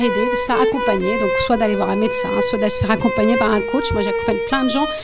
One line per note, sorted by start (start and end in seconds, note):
0.00 0.48 B4
0.50 0.74 A4
0.74 0.99 B4
1.00 1.50 C5
1.50 2.99 B4
2.99 3.49 C5
3.51 4.49 A#4
4.49 4.99 D#5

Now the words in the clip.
aider, de se faire accompagner. Donc soit d'aller voir un médecin, soit d'aller se faire accompagner par un coach. Moi, j'accompagne plein de gens